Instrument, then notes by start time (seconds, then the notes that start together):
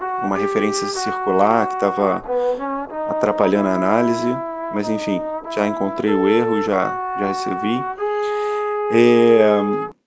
trombone
0.00 F#4
0.33 G4
0.94 F#4
2.26 B3
2.56 C#4
2.90 D#4
3.53 E4
4.81 D#4
5.43 E4
6.06 A4
6.71 F#4
7.98 G#4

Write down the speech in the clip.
uma referência circular que estava atrapalhando a análise mas enfim, já encontrei o erro, já, já resolvi. É,